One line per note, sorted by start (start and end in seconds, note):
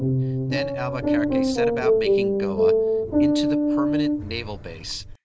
0.00 0.50 C3
0.50 1.02 C#4
1.03 1.29 D4
1.29 1.55 C4
1.55 1.81 A#3
1.82 2.04 A3
2.04 2.56 G3
2.56 3.08 A3
3.12 4.15 D4